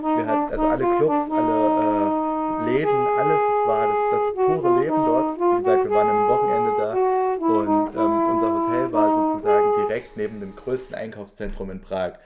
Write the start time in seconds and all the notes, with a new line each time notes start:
0.00 D#4
0.24 D4
0.54 D#4
0.77 F4
1.04 D4
1.27 D#4
2.82 G#4
4.33 F#4
4.58 F4
4.85 D#4
5.36 F4
5.60 F#4
5.86 G#4
6.89 F#4
7.38 E4
7.63 D#4
7.92 E4
8.90 D#4
9.42 G#4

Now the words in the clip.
Wir hatten also alle Clubs, alle äh, Läden, alles. Es war das, das pure Leben dort. Wie gesagt, wir waren an einem Wochenende da und ähm, unser Hotel war sozusagen direkt neben dem größten Einkaufszentrum in Prag.